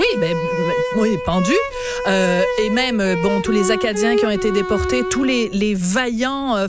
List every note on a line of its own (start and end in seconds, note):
0.00 1.30 B4
1.30 1.70 C#5
1.70 3.01 B4
3.04 3.45 A#4
3.45 3.88 F#4
3.93 4.34 G#4
4.34 5.64 F#4